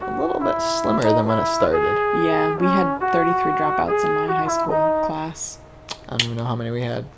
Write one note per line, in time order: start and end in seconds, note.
0.00 0.40 F#4
0.40 1.02 E4
1.02 1.24 D#4
1.28 1.71 E4
1.72 2.57 G#4
2.58 3.00 C#4
3.00 3.86 F#4
3.87 4.27 G#4
4.27 4.47 F#4
4.47 4.68 E4
4.70 5.13 D#4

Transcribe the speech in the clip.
a little bit slimmer than when it started. Yeah, we had 33 dropouts in my high school class. I don't even know how many we had.